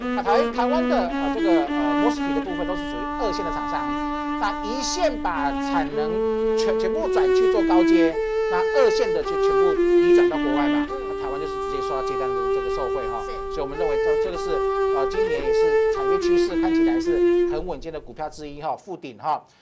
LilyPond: \new Staff \with { instrumentName = "viola" } { \time 4/4 \tempo 4 = 109 b8 ais8 b4 cis'8 e'8 d'4 | cis'8 d'2.~ d'8~ | d'4.~ d'16 cis'4 a4~ a16~ | a8. fis'4 e'4 a'4~ a'16~ |
a'8. g'4 f'4 d'4 g'16~ | g'1~ | g'4 a'4 g'4. a'16 ais'16 | a'4 g'8 f'8 e'4 f'4 | }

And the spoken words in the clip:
那台台湾的呃这个呃 mosfet 的部分都是属于二线的厂商，那一线把产能。全全部转去做高阶，那二线的就全部移转到国外嘛。嗯，那台湾就是直接受到接单的这个受惠哈。是，所以我们认为这这个是呃今年也是产业趋势看起来是很稳健的股票之一哈，附顶哈。